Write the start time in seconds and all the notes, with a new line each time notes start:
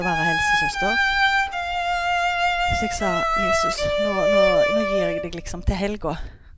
0.00 G#5
0.73 G5
1.52 F5
2.99 E5
3.77 D5